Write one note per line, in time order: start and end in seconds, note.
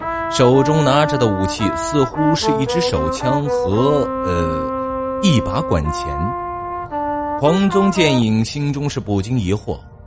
0.00 0.52 E4
0.52 1.58 D4
1.58 2.11 E4
2.15 2.40 D4
2.40 2.65 A3
2.65 2.92 B3
2.93 3.19 C4
3.20 3.43 D4
3.43 3.70 B3
3.74 5.83 C4
5.83 6.90 F4
6.90 7.43 D4
7.44 7.70 G4
7.70 7.95 F4
7.95 8.21 D#4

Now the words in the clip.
手中拿着的武器似乎是一支手枪和呃一把管钳。黄宗剑影心中是不禁疑惑：